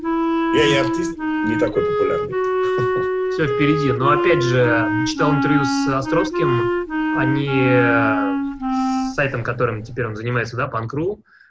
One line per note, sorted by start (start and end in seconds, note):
0.00 1.14 E4
1.15 1.71 D#4
1.71 2.28 G#4
2.28 3.41 F#4
3.41 3.98 G#4
4.00 4.57 F4
4.58 5.14 D#4
5.14 5.99 C#4
6.01 6.29 D#4
6.30 6.86 F4
6.86 7.42 D#4
7.42 8.56 C#4
8.57 9.14 C4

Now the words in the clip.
я и артист не такой популярный. все впереди. Но опять же, читал интервью с Островским, они с сайтом, которым теперь он занимается, да, Панкру,